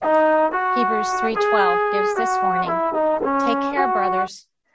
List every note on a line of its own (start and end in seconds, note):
0.03 0.52 D#4
0.52 1.32 F#4
1.35 2.16 G#4
2.16 2.67 F#4
2.67 2.93 E4
2.93 3.20 D#4
3.23 3.75 C#4
3.75 4.28 F#4